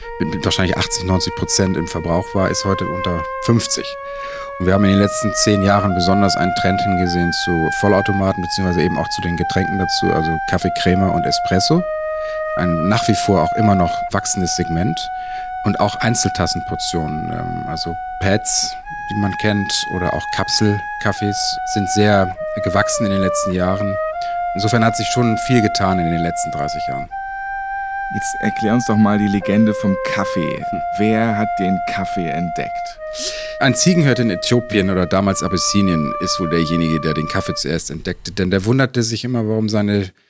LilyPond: \new Staff \with { instrumentName = "flute" } { \time 4/4 \tempo 4 = 51 ais'2 c''4 cis''4 | dis''4 f''4 g''4 gis''4 | g''4 f''4 dis''4 f''4 | fis''1 |
gis''2 fis''4 dis''8 d''8 | dis''8 f''2~ f''8 g''4~ | g''4 c''4 f''2 | dis''2 d''2 | }